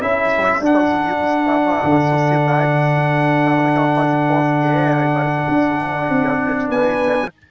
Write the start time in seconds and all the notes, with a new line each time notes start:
0.00 C#4 E4 A4 E5
0.60 D4 F#5
1.83 D3
5.48 D4
6.08 C4
6.68 B3 B4 G#5